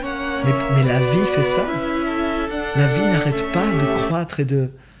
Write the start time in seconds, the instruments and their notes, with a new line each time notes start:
0.00 cello A#3, viola C#4, violin C#5 F#5
0.44 violin E5
0.82 viola F#4, violin B4 D5
0.89 cello B3
1.66 cello C#4, viola E4, violin E5
2.05 violin A4
2.48 cello D4, viola D4, violin F#5
3.30 cello A3, viola C#4, violin E5
3.71 violin G4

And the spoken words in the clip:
Mais, mais la vie fait ça. La vie n'arrête pas de croître et de.